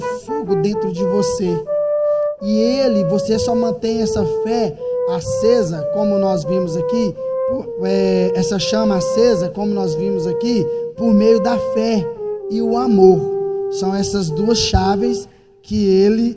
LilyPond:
\new Staff \with { instrumentName = "horn" } { \time 4/4 \tempo 4 = 126 b'8 a'8 g'8 a'8 b'4 a'8 d''8~ | d''4 cis''2 b'4 | a'2 b'4 c''4 | d''4. c''8 b'4 c''4 |
ais'2 c''2 | ais'2. c''4~ | c''4 ais'8 gis'8 g'2~ | g'2 a'4 g'4 | }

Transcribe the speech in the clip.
fogo dentro de você. E Ele, você só mantém essa fé acesa, como nós vimos aqui, por, é, essa chama acesa, como nós vimos aqui, por meio da fé e o amor. São essas duas chaves que ele